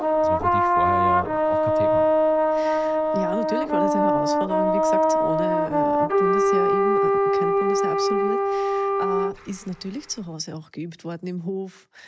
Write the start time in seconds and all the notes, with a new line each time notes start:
0.00 D#4
0.42 F4
1.24 D#4
3.67 D4
4.48 D#4
5.69 D4
6.10 G4